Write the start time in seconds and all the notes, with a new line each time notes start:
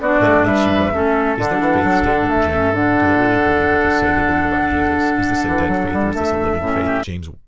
0.00 B3 D4 F#4 D5
0.20 A3
0.45 G3 B4 E5
0.92 A3 C#4 A4
1.37 D3 D4 F#5
1.60 E3
1.83 F#3
2.04 D3
2.27 A3 E5
2.51 C#4
2.72 D3 D4 F#5
5.47 E3
5.67 F#3
5.93 G3
6.14 A3 E5
6.59 A2 C#4
6.85 G4